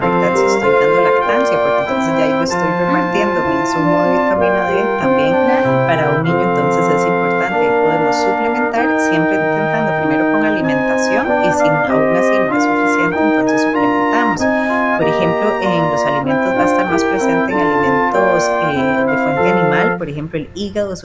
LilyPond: <<
  \new Staff \with { instrumentName = "trumpet" } { \time 4/4 \tempo 4 = 96 f''2 g''2 | a''2. g''4~ | g''2 f''2~ | f''2 g''2~ |
g''4 gis''4 g''8 f''8 dis''4 | f''4 g''8 gis''8 ais''4 gis''4 | ais''2 g''2 | a''4 g''4. f''4. | }
  \new Staff \with { instrumentName = "horn" } { \time 4/4 a'8 ais'8 c''4 d''4 c''4~ | c''2 d''4. ais'8 | c''4. ais'8 a'2 | ais'1~ |
ais'4 c''4 d''4 c''4 | ais'2. dis''4~ | dis''4 d''4 c''4 ais'4 | a'4 d''4 c''2 | }
  \new Staff \with { instrumentName = "trombone" } { \time 4/4 c'4 f'2 e'4 | f'1~ | f'8 d'8 e'4 c'2 | d'2 dis'2~ |
dis'2 d'4 g'4 | f'4 dis'4 f'4 dis'8 f'8 | g'4 f'4 e'8 f'8 g'8 e'8 | f'2 e'4 a'4 | }
  \new Staff \with { instrumentName = "tuba" } { \time 4/4 f8 g8 a4 ais4 c'4 | f4 f'8 e'8 d'8 c'8 ais8 g8 | c'4 c4 f2 | ais2 dis'4 dis4 |
dis'4 c'4 b4 c'4 | d'4 dis'4 d'4 c'4 | ais2 c'8 d'8 e'8 c'8 | d'8 c'8 ais4 c'4 f4 | }
>>